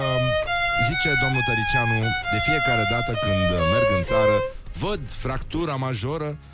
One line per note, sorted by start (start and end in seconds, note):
0.00 0.45 D#5
0.46 0.91 F5
0.91 1.34 F#5
1.34 2.01 G#5
2.02 2.23 F#5
2.23 3.13 F5
3.13 3.58 D#5
3.58 4.02 C#5
4.07 4.52 C5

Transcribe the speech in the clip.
uh, zice domnul Tăricianu De fiecare dată când uh, merg în țară Văd fractura majoră